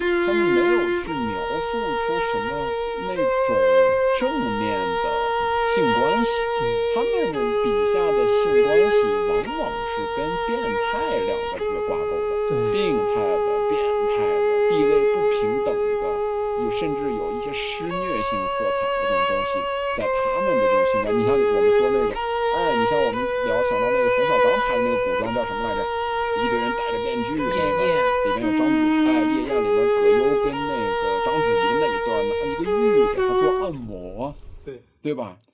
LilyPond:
\new Staff \with { instrumentName = "violin" } { \time 4/4 \tempo 4 = 57 f'4 ais'2 c''4 | ais'2. gis'4~ | gis'4 ais'2 gis'4~ | gis'1~ |
gis'4 cis''2 c''4 | gis'4 ais'4 b'2 | ais'2 b'4 dis'4 | gis'4 ais'2 gis'8 fis'8 | }